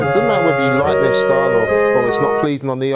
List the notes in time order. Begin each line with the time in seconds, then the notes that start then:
0.00 C#3 G#4 C#5 F5
0.84 F#3 A#4 D#5
1.66 G#3 G#4 C5
2.04 F#4 A#4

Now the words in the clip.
It doesn't matter whether you like their style or, or it's not pleasing on the